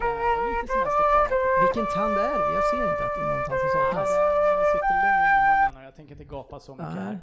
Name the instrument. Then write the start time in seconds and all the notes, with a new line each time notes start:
flute
0.00 A#4
0.68 C5
0.84 D5
1.29 C5
1.75 D5
3.50 C5
3.95 D5
4.81 G5